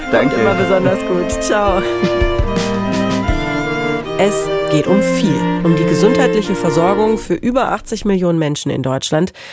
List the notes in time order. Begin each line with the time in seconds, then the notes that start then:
0.00 A3 C4 C5 F5
0.83 D#5
1.62 A#3 F4 A#4 D5
2.42 G3 A#3 D#5
2.85 C4
3.22 D3 D4 F5
3.64 A#3
4.03 D#3 G4 D#5
4.46 D5
4.84 F3 C4 C5
5.21 D4 A#4
5.63 D#4 A4 C5
6.42 A#2 D4 F4 A#4